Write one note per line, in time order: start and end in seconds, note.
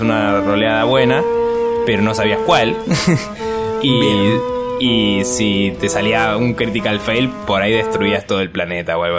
0.00 0.94 D4
0.94 1.89 A#3
1.89 2.86 A3
2.87 3.35 G#3
3.37 3.85 A3
3.85 4.82 B3
4.82 5.77 B2
5.77 6.73 E3
6.77 7.70 G#3
7.70 8.19 A3